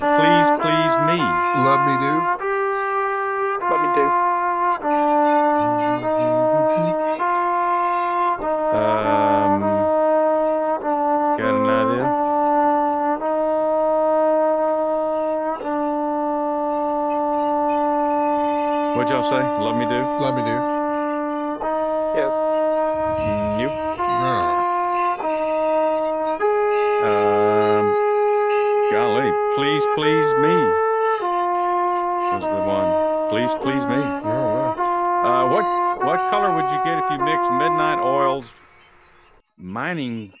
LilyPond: \new Staff \with { instrumentName = "trombone" } { \time 4/4 \tempo 4 = 50 d'8 e'8 f'4 g'4 f'4 | d'4 dis'4 f'4 dis'8 d'8 | dis'4 d'8 c'8 d'4 dis'4~ | dis'4 d'2.~ |
d'2 dis'2 | f'4 dis'4 gis'2~ | gis'4 a'4 f'4 dis'4 | cis'8 dis'8 f'4 fis'4 f'4 | }